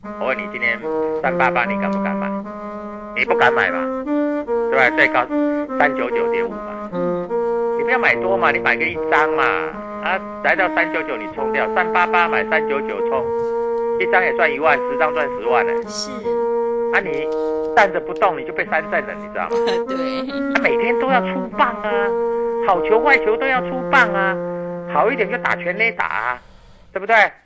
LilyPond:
\new Staff \with { instrumentName = "bassoon" } { \time 4/4 \tempo 4 = 74 gis4 dis8 f8 g4 gis4 | ais8 c'8 d'8 ais8 dis'8 d'8 c'8 ais8 | gis8 f8 ais4 ais,4 dis4 | gis4 dis'4 a2 |
ais2 b4 ais8 gis8 | ais4 dis2 gis4 | ais8 c'8 cis'8 ais8 fis8 gis8 ais4 | dis4 f2. | }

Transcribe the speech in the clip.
我问你，今天三八八你敢不敢买？你不敢买嘛，对吧？最高三九九点五嘛，嗯你不要买多嘛，你买个一张嘛，啊，来到三九九你冲掉，三八八买三九九冲，一张也赚一万，十张赚十万呢、是，啊，你站着不动你就被三振了，你知道吗？对，他每天都要出棒啊，好球坏球都要出棒啊，好一点就打全垒打啊，对不对？